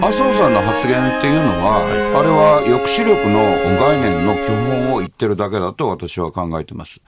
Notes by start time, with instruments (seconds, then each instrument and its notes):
0.00 cello G#3, viola D#4, violin C5 G#5
0.45 cello A#3
0.65 violin C#5
0.82 cello C4, violin D#5
1.68 cello G#3, viola G#4, violin C5 F#5
2.10 violin F5
2.54 cello C#4, violin C#5